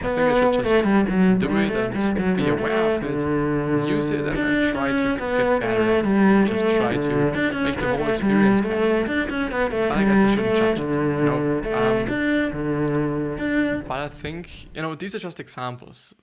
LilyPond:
\new Staff \with { instrumentName = "cello" } { \time 4/4 \tempo 4 = 139 b4. a8 g8 fis8. d16 g8 | a8 g8 fis8 d8 a4 d4~ | d2 d'4 cis'4 | b4 a4 g4 a4 |
d4 d'8 cis'8 b8 a8 g4 | a4 d'8 cis'8 b8 a8 g4 | a4 d2 a4 | d'4 d2 d'4 | }